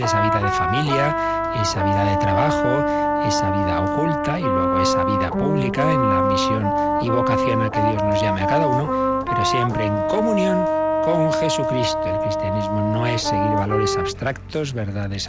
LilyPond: \new Staff \with { instrumentName = "trombone" } { \time 4/4 \tempo 4 = 136 e'4 fis'4 e'2 | d'1~ | d'2 c'2 | g4 c'2 d'4 |
c'4. d'8 dis'4 d'4 | c'4 f'4 dis'2~ | dis'1~ | dis'2 d'4 g'4 | }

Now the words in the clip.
esa vida de familia, esa vida de trabajo, esa vida oculta y luego esa vida pública en la misión y vocación a que Dios nos llame a cada uno, pero siempre en comunión con Jesucristo. El cristianismo no es seguir valores abstractos, verdades